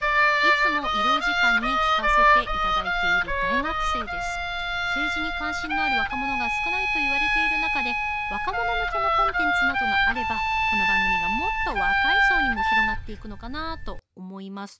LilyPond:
\new Staff \with { instrumentName = "oboe" } { \time 4/4 \tempo 4 = 148 d''2 dis''4 f''4 | dis''4 d''4 dis''4 f''4 | cis''4 dis''4 f''2~ | f''2 g''4 gis''4~ |
gis''1~ | gis''4 f''4 e''4 f''4 | g''4 a''2.~ | a''4 g''2 a''4 | }